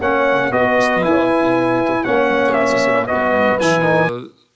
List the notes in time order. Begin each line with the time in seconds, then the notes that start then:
0.00 A#3 C#4 C#5 F#5
0.51 B3 F#4 B4 D#5
1.01 E4 G#5
2.04 A#3 C#4 C#5 F#5
2.53 E5
3.05 B3 F#4 B4 D#5
3.59 E3 E4 G#5
3.82 D#4